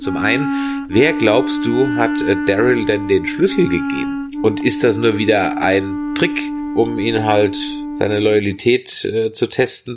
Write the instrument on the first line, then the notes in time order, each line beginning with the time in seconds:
clarinet
0.00 C#4
0.88 D4
3.44 C#4
4.29 D4